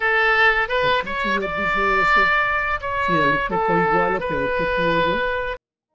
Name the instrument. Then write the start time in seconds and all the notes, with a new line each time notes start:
oboe
0.00 A4
0.68 B4
1.05 C#5
1.40 D5
2.80 C#5
3.50 A4
4.20 B4